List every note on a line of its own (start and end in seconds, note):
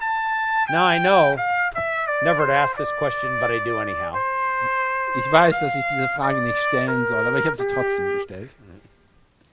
0.00 0.67 A5
0.67 1.36 G5
1.36 1.71 F5
1.74 2.06 E5
2.06 2.39 D5
2.39 2.74 C5
2.76 4.13 D5
4.13 5.50 C5
5.50 6.19 F5
6.22 6.87 D5
6.87 7.56 A#4
7.59 8.28 G4